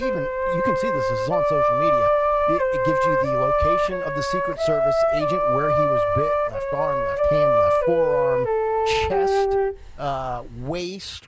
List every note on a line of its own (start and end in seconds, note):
0.00 1.29 C5
1.29 2.59 D5
2.59 3.23 C5
3.23 3.89 D5
3.89 4.54 C#5
4.56 5.20 E5
5.20 6.50 D5
6.52 7.17 C#5
7.17 7.81 D5
7.81 8.45 B4
8.45 9.09 A4
9.09 9.75 G4